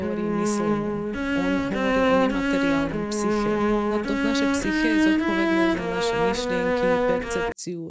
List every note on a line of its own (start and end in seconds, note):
0.01 1.14 G#3
1.14 1.71 C#4
1.74 2.30 C4
2.30 2.88 C#4
2.92 4.04 G#3
4.04 4.62 C#4
4.63 5.19 D#4
5.19 5.77 E4
5.77 6.35 A#3
6.35 7.22 B3
7.23 7.52 A#3